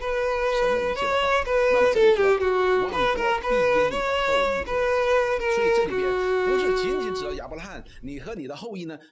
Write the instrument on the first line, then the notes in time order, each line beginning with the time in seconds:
violin
0.00 B4
0.95 C#5
1.45 B4
1.94 A4
2.16 G4
2.40 F#4
2.92 B4
3.16 A#4
3.42 B4
3.91 C#5
4.66 B4
5.39 A#4
5.89 F#4